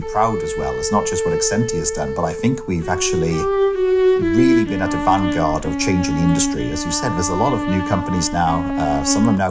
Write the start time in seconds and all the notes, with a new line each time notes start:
0.01 A4
2.81 F#4
3.29 G4
3.75 F#4
4.21 E4
4.66 D4
5.63 C#4
6.56 D4
8.46 C#4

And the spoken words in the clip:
proud as well. It's not just what Exscientia has done, but I think we've actually really been at the vanguard of changing the industry. As you said, there's a lot of new companies now, uh, some of them now